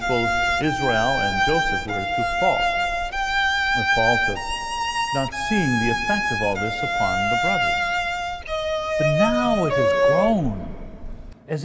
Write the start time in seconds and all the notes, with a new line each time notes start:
0.00 F5
0.62 G5
1.88 F5
3.11 G5
4.35 A#5
5.31 G#5
6.54 F5
8.47 D#5
9.70 C#5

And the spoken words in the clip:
both Israel and Joseph were to fault. The fault of not seeing the effect of all this upon the brothers. But now it has grown, as